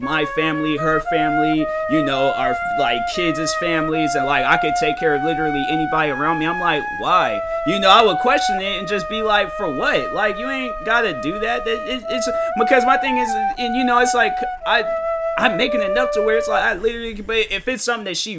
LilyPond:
\new Staff \with { instrumentName = "flute" } { \time 4/4 \tempo 4 = 115 cis''4. dis''8 f''4 dis''4 | f''2 dis''4. f''8~ | f''4. fis''2 gis''8~ | gis''4. e''2 fis''8~ |
fis''8 dis''2.~ dis''8~ | dis''2. e''4 | fis''4 a''8 g''8 fis''2 | e''2 d''2 | }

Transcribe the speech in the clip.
my family, her family, you know, our like kids' families, and like I could take care of literally anybody around me. I'm like, why? You know, I would question it and just be like, for what? Like, you ain't gotta do that. It's because my thing is, and you know, it's like I I'm making enough to where it's like I literally but if it's something that she